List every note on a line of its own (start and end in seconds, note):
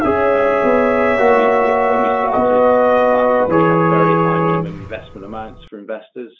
0.00 0.62 C#4
0.00 1.18 G#4
0.00 2.34 C#5
0.00 2.31 E5
0.63 1.17 B3
1.17 2.32 A#3
1.17 3.49 F#4
2.32 3.48 B3
2.32 4.68 B4
2.32 3.47 D#5
3.48 4.63 E3
3.48 4.65 G#4
3.48 4.65 C#5